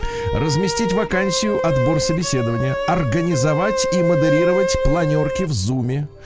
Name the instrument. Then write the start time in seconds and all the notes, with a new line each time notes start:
violin
0.00 A#4
1.10 C5
2.21 C#5
3.30 C5